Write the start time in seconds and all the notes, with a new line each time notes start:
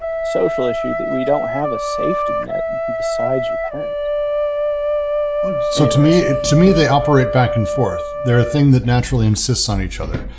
0.00 E5
1.63 D5
2.47 E5
3.70 D5